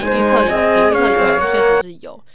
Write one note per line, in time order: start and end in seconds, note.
0.00 0.47 G#3
0.00 0.46 D#4
0.00 0.48 C5
0.00 0.93 G#5
0.48 0.92 C4
0.48 1.40 G#4
0.48 0.92 D#5
0.92 1.15 C#4
0.92 1.81 C#5
0.92 1.40 F5
1.16 1.37 C4
1.37 1.81 A#3
1.37 1.81 A#4
1.37 1.81 F#5